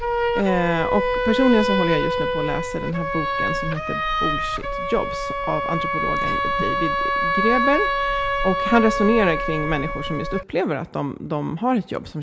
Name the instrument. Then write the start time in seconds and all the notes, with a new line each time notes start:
oboe
0.00 A#4
0.44 B4
2.92 C#5
3.75 D#5
4.62 C#5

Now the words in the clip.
Eh, och personligen så håller jag just nu på att läsa den här boken som heter Bullshit Jobs av antropologen David Greber. Och han resonerar kring människor som just upplever att de, de har ett jobb som